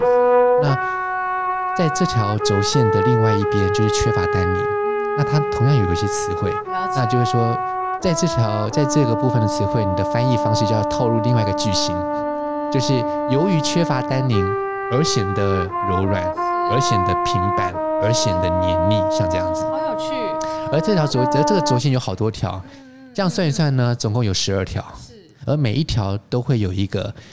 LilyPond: \new Staff \with { instrumentName = "trombone" } { \time 4/4 \tempo 4 = 88 b4 fis'2~ fis'8 gis'8 | a'4 gis'2.~ | gis'4.~ gis'16 fis'2 e'16~ | e'8. d'2.~ d'16~ |
d'1~ | d'4 g'2 f'8 dis'8 | f'2 dis'2~ | dis'2. d'4 | }